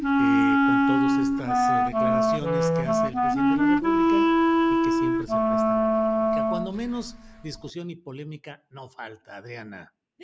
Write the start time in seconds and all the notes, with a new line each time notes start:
0.00 C#4
1.44 B3
1.90 A3
2.39 E3
2.85 A3
3.13 B3
3.34 C#4
3.56 D4
3.81 E4
5.27 A3